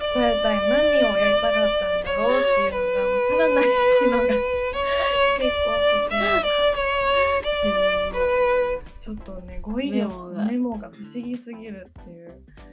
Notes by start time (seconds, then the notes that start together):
0.00 D5
2.05 C#5
2.71 B4
4.73 C#5
5.41 D5
6.10 E5
6.43 D5
6.74 C#5
7.43 D5
8.13 B4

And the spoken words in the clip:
えたい、何をやりたかったんだろうっていうのがわからないのが結構多くて、自分の。ちょっとね、語彙力メモがメモが不思議すぎるっていう。